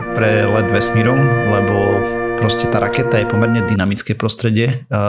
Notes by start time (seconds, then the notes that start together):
0.00 A#2 A#3 F4 D5
2.84 A#4